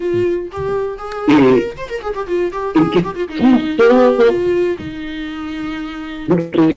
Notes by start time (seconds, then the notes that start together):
0.00 F4
0.51 G4
0.98 G#4
1.51 A#4
1.76 C5
1.89 A#4
2.01 G#4
2.14 G4
2.26 F4
2.52 G4
2.75 G#4
3.04 G4
3.15 F4
3.28 D#4
3.78 G4
4.26 F4
4.78 D#4